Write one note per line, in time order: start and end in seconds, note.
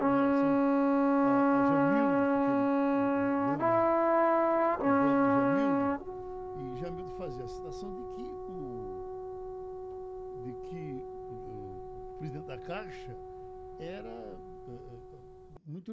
0.00 3.59 C#4
3.59 4.79 E4
4.79 5.99 C#4
5.99 15.57 F#4